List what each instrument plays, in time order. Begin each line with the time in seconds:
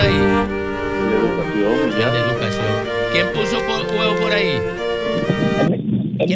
0.00 double bass G3, cello A#3, viola D4, violin G4
0.46 cello D4, viola G4, violin A#4
0.72 double bass G#3
0.94 double bass G3
1.21 double bass F3
1.40 double bass D#3, cello D#4
1.65 viola A4, violin C5
1.89 double bass A#3, cello F4, viola A#4, violin D5
2.36 double bass G3, cello G4, violin D#5
2.62 double bass A3
2.84 double bass A#3, cello F4, violin D5
3.33 double bass D#3, cello G4, violin C5
3.80 double bass F3, cello F4, viola A4
4.75 double bass A#3, viola A#4, violin D5
5.00 double bass A3
5.22 double bass G3, cello G4, violin D#5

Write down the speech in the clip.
ahí? El de educación, El de educación. ¿Quién puso po- huevo por ahí? El